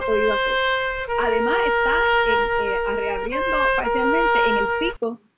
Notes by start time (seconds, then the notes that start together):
0.00 C5
1.08 A#4
3.31 C5
3.83 A#4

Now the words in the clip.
ha podido hacer. Además, está en, eh, reabriendo parcialmente en el pico